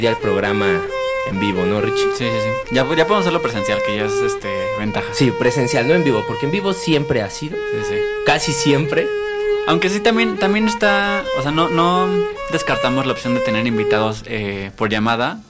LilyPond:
\new Staff \with { instrumentName = "violin" } { \time 4/4 \tempo 4 = 136 ais'8 gis'8 g'4 c''4 ais'8 gis'8 | g'4 c''4 ais'2 | c''4 g'4 c''4 ais'4~ | ais'1~ |
ais'4 gis'2 ais'4 | gis'2. fis'8 gis'8 | ais'8 c''8 cis''8 c''8 ais'4 gis'4 | cis''2 c''4 gis'4 | }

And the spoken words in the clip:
ya el programa en vivo, ¿no, Richie? Sí, sí, sí. Ya, ya podemos hacerlo presencial, que ya es este ventaja. Sí, presencial, no en vivo, porque en vivo siempre ha sido, sí, sí. casi siempre. Aunque sí también, también está, o sea, no, no descartamos la opción de tener invitados eh, por llamada,